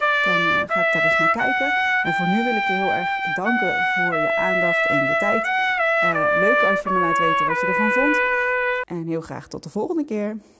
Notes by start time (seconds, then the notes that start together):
0.00 D5
0.69 E5
1.38 F#5
2.05 G5
3.44 F#5
4.11 E5
5.44 F#5
5.79 E5
6.13 D5
6.85 C#5
7.48 B4